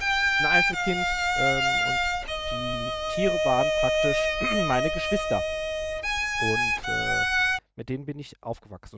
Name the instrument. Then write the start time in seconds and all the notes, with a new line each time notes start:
violin
0.00 G5
0.72 F5
2.27 D#5
6.02 G#5
6.83 F#5